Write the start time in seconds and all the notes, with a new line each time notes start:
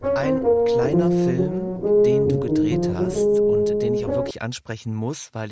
0.02 C#4
0.22 C4
0.43 A#3
0.92 F3
1.36 F#3
1.83 G#3
2.26 C#3
2.47 D#3
2.70 F3
2.98 F#3
3.14 G#3
4.06 C#4